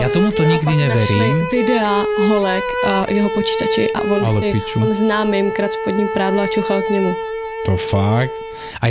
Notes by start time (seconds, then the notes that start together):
0.02 G#4
0.31 A4
0.64 B4
1.53 A4
1.86 G#4
2.42 B4
3.05 A4
3.95 G#4
4.29 A4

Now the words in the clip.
Já tomuto a nikdy neverím. Videa holek uh, v jeho počítači a on Ale si, piču. on známým krát spodní prádlo a čuchal k němu. To fakt. A